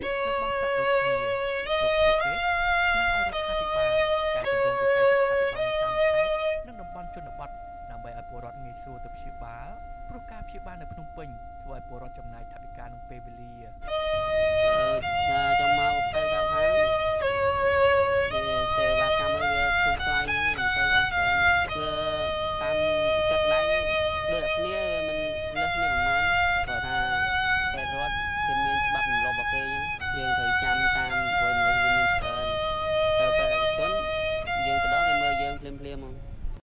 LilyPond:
\new Staff \with { instrumentName = "violin" } { \time 4/4 \tempo 4 = 54 cis''4. dis''8 f''4 dis''4 | cis''4 dis''4 f''2~ | f''1~ | f''8 dis''4 f''4 dis''4 cis''8~ |
cis''8 dis''4 f''8 fis''16 gis''16 fis''8 f''8 dis''8~ | dis''2. f''4 | fis''4 gis''2 fis''4 | f''4 dis''2 f''4 | }